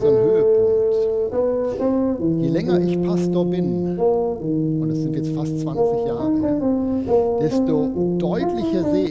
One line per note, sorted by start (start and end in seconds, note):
0.00 1.31 A3
1.31 1.75 B3
1.79 2.19 C4
2.19 2.63 E3
2.66 3.97 F3
3.97 4.40 A#3
4.40 5.72 D#3
5.75 6.18 A#3
6.18 6.41 D#4
6.42 6.60 D4
6.60 7.04 C4
7.07 7.50 A#3
7.50 7.94 C4
7.94 8.38 F3
8.39 8.59 F4
8.59 8.82 E4
8.82 9.04 D4